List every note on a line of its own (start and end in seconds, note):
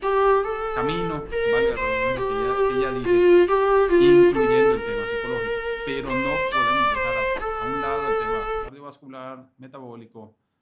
0.02 0.44 G4
0.44 1.31 A4
1.31 1.75 A#4
1.76 2.17 C5
2.17 3.04 G4
3.04 3.48 F4
3.48 3.89 G4
3.89 4.32 F4
4.35 4.76 A4
4.76 6.07 A#4
6.09 6.52 C5
6.52 6.94 D5
6.94 7.38 C5
7.39 8.68 A4